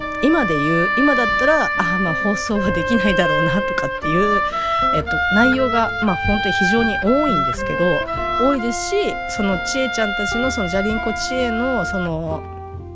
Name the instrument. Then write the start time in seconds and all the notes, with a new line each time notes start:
oboe
0.00 D5
2.53 C5
4.01 D5
4.51 E5
5.06 F5
5.56 E5
5.82 F5
6.06 G5
7.05 E5
7.57 C5
8.06 E5
8.58 F5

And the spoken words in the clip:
今で言う今だったらあまあ放送はできないだろうなとかっていう、えっと、内容がまあ本当に非常に多いんですけど多いですしそのちえちゃんたちのそのじゃりんこちえのその